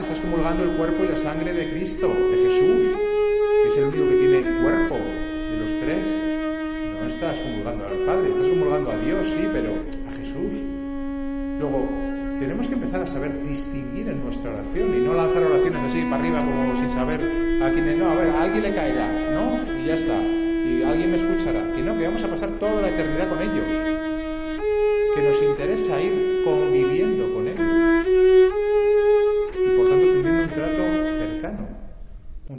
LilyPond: \new Staff \with { instrumentName = "viola" } { \time 4/4 \tempo 4 = 61 dis'2 fis'4 gis'4 | fis'8 e'8 dis'2. | fis'4 dis'4 cis'2~ | cis'2. fis'4 |
b4. e'4. dis'4 | e'2. dis'4~ | dis'4 gis'4 fis'2 | e'8 fis'8 gis'4 fis'8. e'16 dis'4 | }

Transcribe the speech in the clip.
estás comulgando el cuerpo y la sangre de Cristo, de Jesús, que es el único que tiene cuerpo de los tres. No estás comulgando al Padre, estás comulgando a Dios, sí, pero a Jesús. Luego, tenemos que empezar a saber distinguir en nuestra oración y no lanzar oraciones así para arriba como sin saber a quién. No, a ver, a alguien le caerá, ¿no? Y ya está. y alguien me escuchará. Que no, que vamos a pasar toda la eternidad con ellos. Que nos interesa ir conviviendo con ellos. Y por tanto teniendo un trato cercano. Un